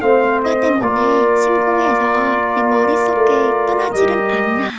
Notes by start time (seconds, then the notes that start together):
0.00 A3 C4 C5 F5
0.43 D#5
0.80 A#3 F4 A#4 D5
3.14 A3
3.91 G3 G4 D#5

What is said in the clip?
오빠 때문에 심쿵해서 내 머릿속에 떠나지는 않아.